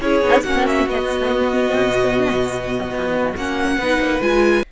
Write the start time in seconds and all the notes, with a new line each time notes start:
0.00 C#4 E4 G#4 C#5
0.21 B3 D#4
0.43 A#3 C#4 F#4 F#5
0.66 E5
0.87 B3 D#5
1.73 B2
2.90 B3
3.36 A#3 C#4 F#5
3.77 B3 D#4 B4
4.00 A#3
4.20 G#3 F4 G#5